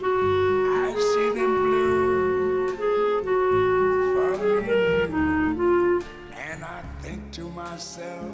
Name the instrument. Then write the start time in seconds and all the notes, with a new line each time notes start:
clarinet
0.00 F#4
0.91 G#4
1.35 F#4
2.77 G#4
3.23 F#4
4.37 G#4
4.66 A#4
5.09 D#4
5.55 F4